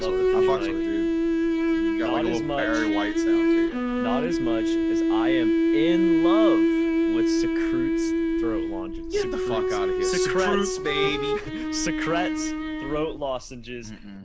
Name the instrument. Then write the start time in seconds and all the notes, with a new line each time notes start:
viola
0.00 F#4
0.58 E4
2.57 D#4
3.13 E4
3.72 B3
4.29 E4
9.18 F#4
10.84 G4
11.13 G#4
11.45 D#4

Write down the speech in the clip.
love with with it. the I mic. with it, dude. You got Not like a little much. Barry White sound to you. Not as much as I am in love with Sucret's throat lozenges. Get the fuck out of here, Sucrets, Sucrets, baby. Sucrets throat lozenges. Mm-mm.